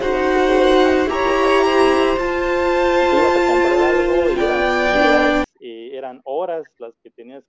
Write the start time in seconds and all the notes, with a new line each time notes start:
0.00 D#4 F#4 C5 F#5
1.06 E4 G4 A#5
1.12 C#5
1.65 C5
2.17 F4 A5
4.36 B3 D5 G5
4.93 D4